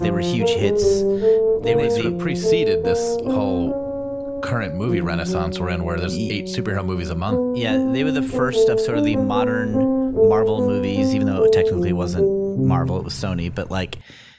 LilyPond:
\new Staff \with { instrumentName = "tuba" } { \time 4/4 \tempo 4 = 148 f4 ais8 gis8 g4 a4 | ais4 f4 a4 ais4 | c'4 cis'2. | f4 fis2.~ |
fis2 b4 c'4~ | c'8 b8 a4 d'8 c'8 b4 | c'4 a4 b4 c'4 | a4 f4 g4 c4 | }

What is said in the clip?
They were huge hits. They And were they the of preceded this whole current movie renaissance we're in, where there's eight superhero movies a month. yeah. They were the first of sort of the modern Marvel movies, even though it technically wasn't Marvel. It was Sony, but like